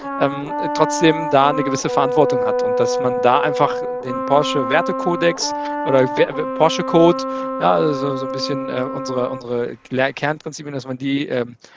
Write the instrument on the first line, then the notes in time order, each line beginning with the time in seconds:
trombone
0.00 C#4
0.47 D4
1.37 C4
1.85 B3
4.04 C4
5.40 D4
6.31 C4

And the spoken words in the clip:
ähm, trotzdem da eine gewisse Verantwortung hat und dass man da einfach den Porsche Wertekodex oder Porsche Code, ja, also so ein bisschen äh, unsere, unsere Kernprinzipien, dass man die ähm,